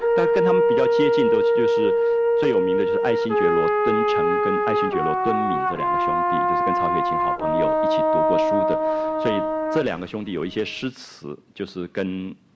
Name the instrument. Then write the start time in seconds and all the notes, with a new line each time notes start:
trombone
0.00 A#4
3.29 G#4
4.92 F#4
5.75 F4
7.39 D#4